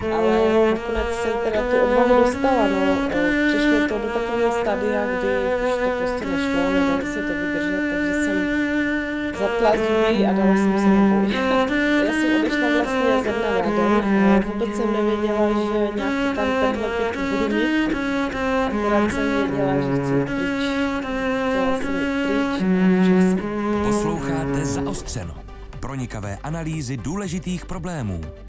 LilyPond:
\new Staff \with { instrumentName = "cello" } { \time 4/4 \tempo 4 = 77 a4 ais4 b4 cis'4 | d'4 ais4 b2 | cis'4 d'2. | ais8 a8 g4. c'8 d'8 dis'8 |
d'8 c'8 ais8 gis8 g8 gis4.~ | gis8 cis'8 c'8 ais8 cis'8 dis'8 cis'8 c'8 | gis8 cis'8 cis4 cis'4 c'4 | cis'4 fis4 gis4 cis4 | }